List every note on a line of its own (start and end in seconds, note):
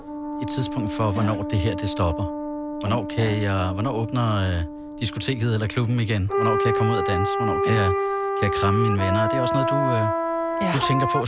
0.00 6.27 D4
6.29 8.97 G4
8.97 10.76 E4
10.80 11.22 F4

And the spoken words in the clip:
et tidspunkt for, hvornår det her det stopper. Hvornår, kan jeg, hvornår åbner øh, diskoteket eller klubben igen? Hvornår kan jeg komme ud og danse? Hvornår kan, Ja. jeg, kan jeg kramme mine venner? Er det også noget, du, øh, Ja. du tænker på?